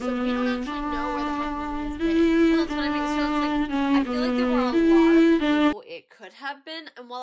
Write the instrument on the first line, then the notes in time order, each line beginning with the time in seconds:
viola
0.00 B3
0.66 D4
1.99 E4
2.68 D4
3.69 C#4
4.05 B3
4.72 E4
5.40 D4